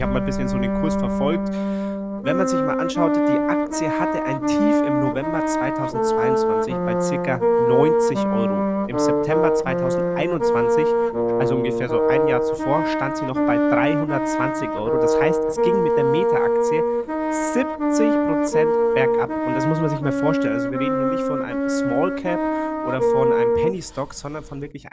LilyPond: \new Staff \with { instrumentName = "bassoon" } { \time 4/4 \tempo 4 = 81 g2. c'4 | d'4 dis'4 d'4 dis'4 | a4 f4 ais4 g4 | d8 dis8 f4 ais4 ais,4 |
dis4 dis'4 d'4 dis'4 | dis4 ais2 dis'4 | d'4 ais4 dis'4 cis'4 | c'4 cis'4 dis'4 ais4 | }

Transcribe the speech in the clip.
habe mal ein bisschen so den Kurs verfolgt. Wenn man sich mal anschaut, die Aktie hatte ein Tief im November 2022 bei circa 90 Euro. Im September 2021 also ungefähr so ein Jahr zuvor, stand sie noch bei 320 Euro. Das heißt, es ging mit der Meta-Aktie 70% bergab. Und das muss man sich mal vorstellen. Also wir reden hier nicht von einem Small Cap oder von einem Penny Stock, sondern von wirklich